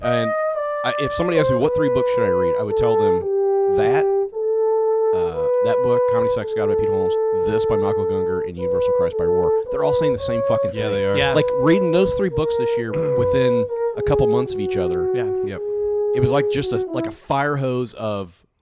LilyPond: \new Staff \with { instrumentName = "horn" } { \time 4/4 \tempo 4 = 112 dis''4 d''4. c''8 b'4~ | b'4 a'4 g'2 | a'2 b'2 | a'1 |
b'4 a'4 b'4 cis''4 | b'2. ais'4 | b'4. ais'8 gis'4 fis'4~ | fis'4 gis'2 fis'8 e'8 | }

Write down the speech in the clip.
And I, if somebody asked me what three books should I read, I would tell them that uh, that book, Comedy Sex God by Pete Holmes, this by Michael Gungor, and Universal Christ by Rohr. They're all saying the same fucking thing. Yeah, they are. Yeah. Like reading those three books this year within a couple months of each other. yeah. Yep. It was like just a like a fire hose of